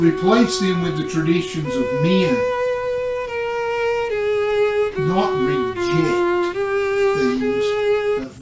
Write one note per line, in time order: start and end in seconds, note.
0.00 1.64 F#4
1.64 3.27 B4
3.27 4.09 A#4
4.09 4.92 G#4
4.94 5.75 F#4
5.75 6.54 F4
6.54 7.36 G4
7.40 8.22 G#4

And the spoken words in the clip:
replace them with the traditions of men, not reject things of